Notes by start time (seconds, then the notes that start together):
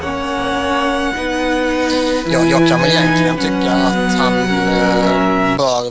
0.00 A#3 C#4 C#5 F#5
1.14 B3 D#4 B4
2.24 E3 E4 G#5
2.80 D#4
3.36 F#3 C#4 F#5
3.93 B3
4.48 C#4 A#4
5.04 E5